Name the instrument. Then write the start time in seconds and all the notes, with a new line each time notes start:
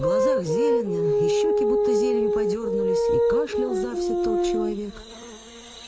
horn
0.00 C5
0.45 A#4
0.85 G#4
2.61 A#4
3.49 G#4
3.68 F#4
3.92 F4